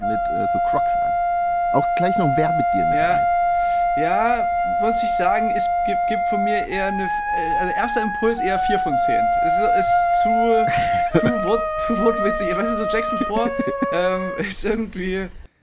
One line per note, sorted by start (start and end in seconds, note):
0.00 6.67 F5
6.69 8.35 G#5
8.35 8.89 F#5
8.89 11.10 F5
11.10 13.32 D#5
13.33 14.44 C#5